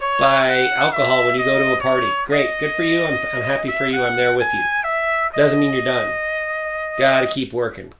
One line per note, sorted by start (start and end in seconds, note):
0.00 0.46 C#5
0.47 0.92 F#5
0.92 1.38 E5
1.38 1.80 D#5
1.80 2.26 C#5
2.31 3.67 D#5
3.67 3.90 E5
3.92 4.38 F#5
4.39 4.83 G#5
4.83 5.30 E5
5.32 7.38 D#5